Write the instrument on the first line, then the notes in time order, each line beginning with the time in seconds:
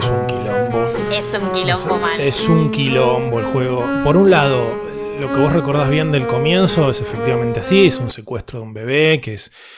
double bass
0.01 B2
0.48 B3
0.70 A#3
0.97 G#3
1.40 F#3
1.90 G#3
2.39 A3
2.87 A#3
3.34 C4
3.79 C#4
4.31 G#3
5.24 C#4
5.74 C4
6.18 A#3
6.66 G#3
7.14 A#3
7.61 C4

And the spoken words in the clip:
es un quilombo. Es un quilombo Es- mal. Es un quilombo el juego. Por un lado, lo que vos recordás bien del comienzo es efectivamente así, es un secuestro de un bebé, que es